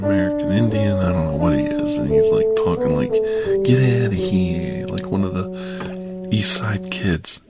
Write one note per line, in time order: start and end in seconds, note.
0.02 0.71 D4
0.71 1.39 C#4
1.39 2.08 D4
2.08 2.76 A3
2.76 3.09 B3
3.09 3.44 A3
3.45 4.13 G3
4.15 7.07 F#3